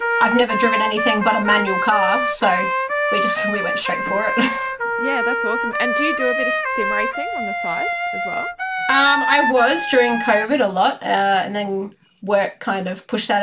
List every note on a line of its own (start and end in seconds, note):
0.00 0.46 A#4
0.48 0.95 C5
0.96 1.19 D5
1.20 1.44 C5
1.44 1.66 A#4
1.66 1.90 C5
1.90 2.38 D5
2.41 2.88 C5
2.88 3.35 D5
3.35 3.57 D#5
3.57 3.81 D5
3.84 4.79 C5
4.79 5.72 A#4
5.72 6.19 D5
6.19 6.64 D#5
6.64 7.12 C5
7.13 8.55 F5
8.58 9.05 F#5
9.05 9.52 A5
9.55 10.46 G#5